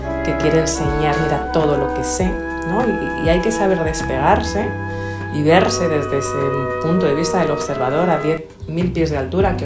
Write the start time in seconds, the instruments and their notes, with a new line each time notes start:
0.00 bassoon C#4, clarinet E4, oboe G#4, flute E5
0.73 bassoon A3, oboe C#5, flute F#5
1.45 bassoon B3, clarinet D#4, oboe B4
2.20 bassoon E3, clarinet E4, flute G#5
5.48 bassoon B2, clarinet F#4, flute D#5
6.22 bassoon B3
6.95 bassoon A#3
7.66 bassoon G#3, clarinet G#4, flute E5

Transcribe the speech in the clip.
que quiere enseñar, mira, todo lo que sé, ¿no? Y, y hay que saber despegarse y verse desde ese punto de vista del observador a 10.000 pies de altura, que